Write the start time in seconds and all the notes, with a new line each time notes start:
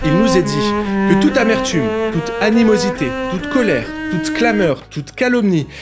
0.01 C4
0.43 G#3
0.85 G3
1.29 C4
1.71 A3
2.13 A#3
2.53 B3
2.96 C4
3.39 D4
3.85 D#4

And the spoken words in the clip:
Il nous est dit que toute amertume, toute animosité, toute colère, toute clameur, toute calomnie